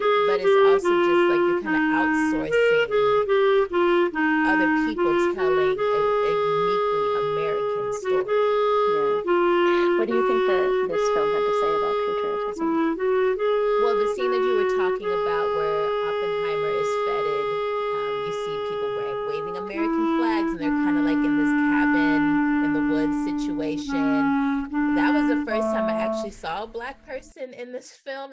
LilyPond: \new Staff \with { instrumentName = "clarinet" } { \time 4/4 \tempo 4 = 73 gis'8 g'8 f'4 dis'4 ais'8 gis'8 | g'8 f'8 dis'4 f'8 fis'8 gis'4~ | gis'4.~ gis'16 fis'16 gis'4~ gis'16 f'8.~ | f'16 fis'4 gis'2 e'8 fis'16~ |
fis'16 gis'4 fis'4 gis'4.~ gis'16~ | gis'1 | e'4 d'2.~ | d'4 cis'4 d'4 a4 | }